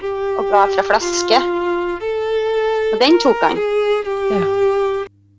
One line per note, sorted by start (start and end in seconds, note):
0.00 1.01 G4
1.01 2.00 F4
2.00 3.01 A4
3.06 3.55 A#4
3.55 4.04 G#4
4.04 5.06 G4